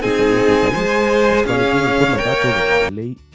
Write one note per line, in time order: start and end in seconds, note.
0.00 0.72 C4
0.00 0.74 D#4
0.00 0.73 G#4
0.00 1.46 G#5
0.73 1.44 G#3
0.73 2.16 G#4
0.73 1.45 C5
1.44 2.17 C#4
1.44 2.89 C#5
1.44 2.17 F5
2.16 2.89 A#3
2.16 2.89 A#4
2.16 2.89 G5